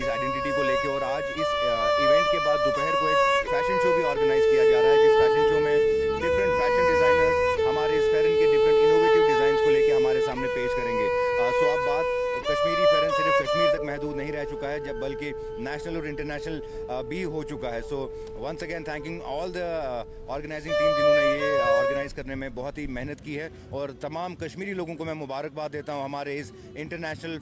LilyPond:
\new Staff \with { instrumentName = "violin" } { \time 4/4 \tempo 4 = 87 cis''2 d''2 | cis''4 b'4 a'2~ | a'4 b'2 a'4~ | a'2. b'4~ |
b'2 d''4 cis''8 d''8 | a'1~ | a'1~ | a'2 d''4 cis''4 | }